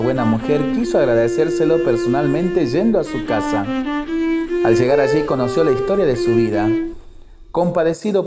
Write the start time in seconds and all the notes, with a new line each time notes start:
0.00 E4
0.16 D4
0.40 C4
0.82 F4
3.05 D#4
3.27 D4
3.64 C4
3.85 D4
4.07 E4
4.49 F4
4.87 A4
5.27 G4
6.15 F4
6.51 E4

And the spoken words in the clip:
buena mujer, quiso agradecérselo personalmente yendo a su casa. Al llegar allí conoció la historia de su vida. Compadecido